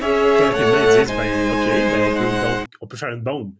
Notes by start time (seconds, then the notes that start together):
0.00 C#4 G#4 C#5 E5
0.52 A3 A4 F#5
1.06 G#3 D#4 C5 G#5
2.15 F#5